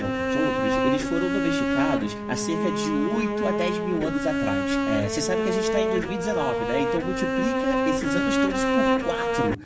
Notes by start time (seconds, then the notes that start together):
0.00 C4
1.02 C#4
2.01 G#3
4.04 C#4
5.02 A3
6.04 A#3
7.01 C4
8.04 C#4
8.50 C4
9.00 A#3